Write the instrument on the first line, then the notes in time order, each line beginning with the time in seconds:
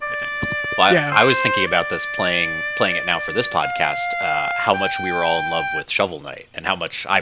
trumpet
0.00 D5
1.11 C5
1.65 D5
3.61 F5
4.73 G5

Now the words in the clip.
I think. Well, I, Yeah. I was thinking about this playing playing it now for this podcast. Uh, how much we were all in love with Shovel Knight, and how much I